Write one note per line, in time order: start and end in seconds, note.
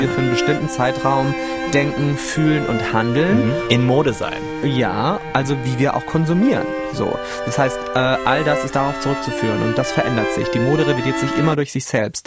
0.00 0.62 D4
0.00 0.58 F4
0.00 2.91 C5
0.00 0.60 F5
0.59 2.32 C4
0.59 2.32 E4
0.59 2.33 G5
2.32 2.90 A3
2.32 4.06 F4
2.32 2.92 F5
2.92 3.50 A#3
2.92 6.37 A#4
2.92 4.08 D5
3.51 4.08 A#2
4.08 5.79 D#3
4.08 6.39 D#4
4.08 8.11 G5
5.79 6.94 D#4
6.37 9.25 G4
6.37 6.93 C5
6.93 8.10 B3
6.93 8.09 D5
8.10 8.68 C4
8.10 8.70 C5
8.10 8.69 E5
8.69 9.25 C#4
8.69 9.28 E5
8.69 9.82 A5
9.25 9.82 D4
9.25 9.83 F4
9.25 10.13 D5
9.82 10.40 E4
9.82 10.41 G4
9.82 10.40 G5
10.13 10.71 C5
10.40 10.98 F4
10.40 10.97 F4
10.40 11.55 A5
10.72 10.98 D5
10.97 11.55 C#4
10.97 11.55 E4
10.97 11.55 E5